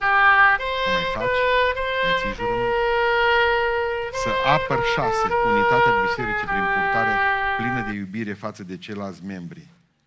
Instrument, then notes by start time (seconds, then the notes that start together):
oboe
0.00 G4
0.58 C5
1.20 B4
1.75 C5
2.38 A#4
4.12 C5
4.69 A#4
5.01 A4
5.29 A#4
6.17 G#4
6.47 G4